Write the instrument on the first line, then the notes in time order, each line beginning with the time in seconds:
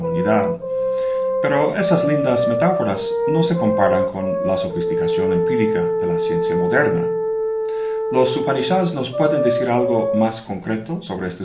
horn
0.00 B4
0.60 C5
1.77 D5
2.94 A#4
3.53 C5
4.15 C#5
4.70 A4
9.11 D5
9.74 C#5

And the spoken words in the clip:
unidad. Pero esas lindas metáforas no se comparan con la sofisticación empírica de la ciencia moderna. ¿Los Upanishads nos pueden decir algo más concreto sobre este